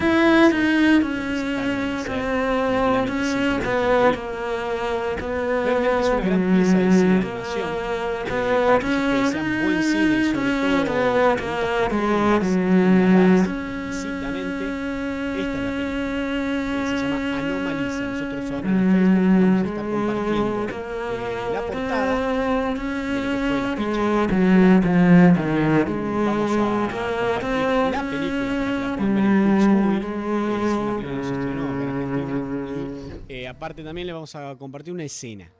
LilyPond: \new Staff \with { instrumentName = "cello" } { \time 4/4 \tempo 4 = 58 e'8 dis'8 cis'4 c'4 cis'8 b8 | ais4 b4 fis4 ais4 | b8 cis'8 dis'4 cis'8 b8 ais8 gis8 | fis4 cis'2.~ |
cis'2 fis4 gis4 | ais4 c'4 cis'4 gis8 fis8 | f8 dis8 gis4 ais8 c'8 cis'4 | g4 gis4 cis2 | }